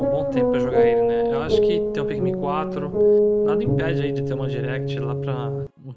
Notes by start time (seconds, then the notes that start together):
0.00 C#4
0.34 B3
0.73 A#3
1.49 G#3
2.19 F#3
2.93 G#3
3.67 C#3